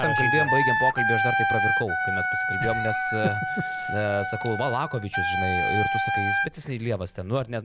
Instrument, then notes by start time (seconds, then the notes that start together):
trumpet
0.00 G#5
0.47 A5
0.95 G5
1.86 F#5
5.12 G5